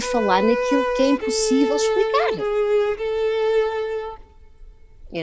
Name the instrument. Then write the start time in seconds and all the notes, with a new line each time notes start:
violin
0.00 B4
1.20 A4
2.38 G#4
2.98 A4